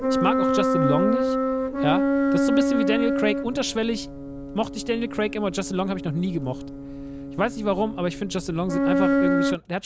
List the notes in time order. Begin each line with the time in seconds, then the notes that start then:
0.00 C4
1.71 C#4
3.45 C#3
8.67 C#4